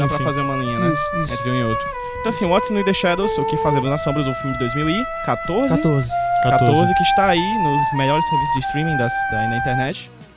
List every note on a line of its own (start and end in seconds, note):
0.00 0.63 C#5
0.63 1.26 D5
1.28 1.92 C#5
1.92 3.20 B4
3.21 3.83 A4
3.83 6.06 E5
6.08 6.70 F5
6.70 7.34 G5
7.35 7.94 A5
7.94 8.58 A#5
8.61 9.88 G5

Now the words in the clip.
dá pra fazer uma linha, né? Isso, isso. Entre um e outro. Então, assim, What's in the Shadows, O Que Fazemos nas Sombras, o filme de 2014. 14. 14, que está aí nos melhores serviços de streaming das, da, na internet.